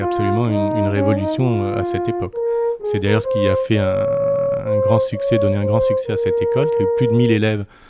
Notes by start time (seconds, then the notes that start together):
0.00 F4
0.47 D#4
0.93 C#4
1.15 D#4
1.37 F4
2.33 A#4
2.79 G#4
3.05 A#4
3.23 C5
3.71 C#5
4.63 C5
5.12 C#5
5.60 C5
6.04 A#4